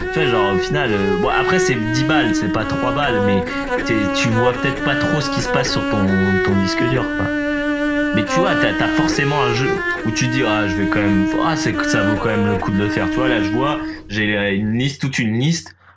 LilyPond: \new Staff \with { instrumentName = "cello" } { \time 4/4 \tempo 4 = 138 fis'2 gis'4 fis'4 | dis'2 cis'4 b4 | cis'8 b16 cis'4~ cis'16 b8 cis'8 d'4 | cis'8 b8 cis'4 fis'4 e'4 |
d'2. c'8 d'8 | dis'4 gis'4 g'8 f'8 dis'4~ | dis'2. d'4 | ais4 dis'2. | }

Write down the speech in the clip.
Tu vois genre au final euh, bon après c'est 10 balles c'est pas 3 balles mais t'es- tu vois peut-être pas trop ce qui se passe sur ton ton disque dur quoi. Mais tu vois t'as as forcément un jeu où tu dis ah je vais quand même ah c'est que ça vaut quand même le coup de le faire. Tu vois là je vois j'ai une liste toute une liste